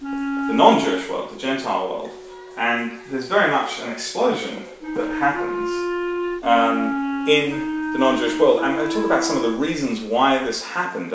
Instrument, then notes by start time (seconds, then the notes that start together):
clarinet
0.00 C#4
1.06 F#4
4.80 D#4
5.33 F4
6.43 C#4
7.48 D#4
8.55 E4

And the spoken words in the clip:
the non-Jewish world, the Gentile world, and there's very much an explosion that happens um, in the non-Jewish world. And I talk about some of the reasons why this happened.